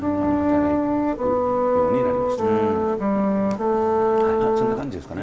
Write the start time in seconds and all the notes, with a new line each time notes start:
0.00 D4
1.17 B3
2.37 A3
2.99 G3
3.57 A3